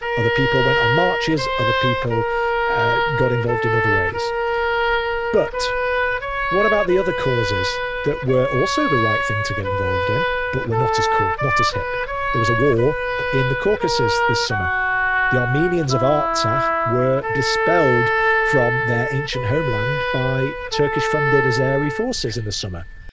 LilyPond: \new Staff \with { instrumentName = "oboe" } { \time 4/4 \tempo 4 = 87 ais'2 c''4 ais'4~ | ais'4 a'4 ais'2 | b'4 cis''4 b'2 | cis''2 b'4. a'8~ |
a'8 d''8 b'8 cis''4 b'4. | ais'4 fis'2 e'4~ | e'4 a'2. | b'2 a'2 | }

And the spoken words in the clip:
Other people went on marches. Other people uh, got involved in other ways. But what about the other causes that were also the right thing to get involved in but were not as cool not as hip? There was a war in the caucasus this summer. The Armenians of Artsakh were dispelled from their ancient homeland by Turkish funded Azeri forces in the summer.